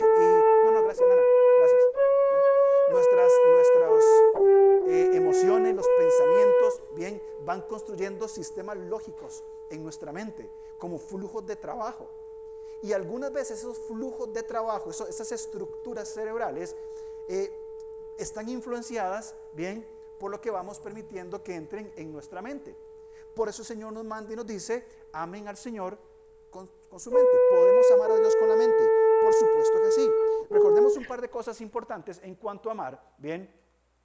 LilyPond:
\new Staff \with { instrumentName = "horn" } { \time 4/4 \tempo 4 = 62 a'4 b'4 cis''4 b'4 | a'8 g'8 fis'4 b'4 a'4~ | a'1~ | a'1~ |
a'1~ | a'1~ | a'1 | b'4 a'2~ a'8 gis'8 | }